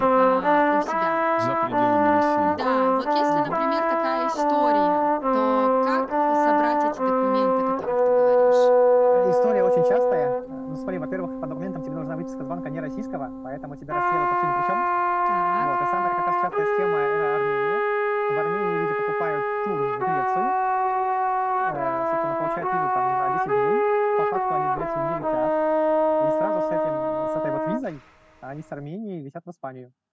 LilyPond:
\new Staff \with { instrumentName = "trombone" } { \time 4/4 \tempo 4 = 69 c'8 d'8 e'4 d'4 c'8 d'8 | e'4 d'4 c'4 d'4 | c'4 b2. | c'1 |
f'2. gis'4~ | gis'2. fis'4~ | fis'4 e'4 fis'4 gis'4 | fis'8 e'8 dis'2. | }